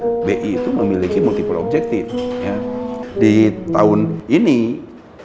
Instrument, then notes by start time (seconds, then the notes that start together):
tuba
0.00 A#3
0.52 B3
0.76 A#3
1.07 G#3
1.60 A#3
2.10 B3
3.15 G3
3.40 F#3
3.66 E3